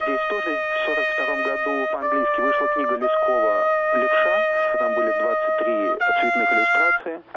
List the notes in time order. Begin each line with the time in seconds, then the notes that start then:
0.00 D#5
2.01 D5
3.00 D#5
6.00 F5